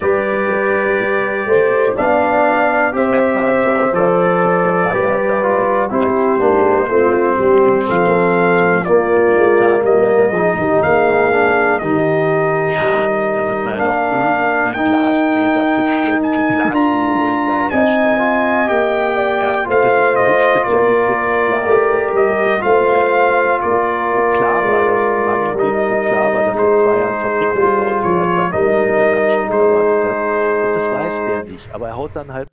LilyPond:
<<
  \new Staff \with { instrumentName = "trumpet" } { \time 4/4 \tempo 4 = 61 d''2 f''4 e''4 | d''2 c''2 | f''4 d''4 dis''4 f''4 | dis''2 f''4 g''4~ |
g''8 gis''8 ais''4 gis''4 g''4 | f''8 dis''8 d''4. dis''8 f''4 | d''2 dis''4 c''4~ | c''8 cis''8 dis''4 c''2 | }
  \new Staff \with { instrumentName = "horn" } { \time 4/4 b'4. c''8 d''4 c''4~ | c''4 b'4 g'4 f'8 g'8 | a'4 f'4 ais'8 gis'16 g'16 gis'4 | g'4 ais'2.~ |
ais'2 dis''4. d''8 | c''4 ais'2 c''4 | ais'2. gis'4~ | gis'4 ais'4 gis'2 | }
  \new Staff \with { instrumentName = "trombone" } { \time 4/4 g'2 d'4 g'4 | a'4 g'8 f'8 e'8 d'8 c'4~ | c'4 ais4. dis'4 d'8 | dis'2 d'4 dis'4~ |
dis'4 f'4 dis'8 f'8 g'4 | f'2 g'4 f'4~ | f'2 dis'2 | f'4 dis'2. | }
  \new Staff \with { instrumentName = "tuba" } { \time 4/4 g4. a8 b4 c'4 | f4 g4 c'8 ais8 a8 g8 | f4 ais8 gis8 g8 f16 dis16 ais4 | dis4 g4 ais4 dis'4~ |
dis'4 d'4 c'4 ais4 | a4 ais4 a8 g8 a4 | ais4 gis4 g4 gis4 | g8 f8 g4 gis2 | }
>>